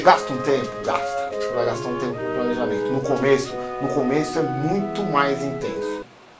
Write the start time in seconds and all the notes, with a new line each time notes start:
0.00 G#3 G#4 C5 D#5
0.86 C#4 C#5 F5
1.29 G#3 C5 D#5
1.50 F#4
1.70 C#3 F4 G#4 C#5
2.12 D#4 A#4 D#5
2.18 G3
2.58 G#3 G#4 B4
3.00 A#3 C#4 F#4 C#5
3.44 B3 D#5
4.31 D#3 F#5
4.74 E3 G#4 E5
5.61 G#3 E4 B4
5.78 D#4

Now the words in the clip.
gasta um tempo? Gasta. Você vai gastar um tempo para planejamento. No começo, no começo é muito mais intenso.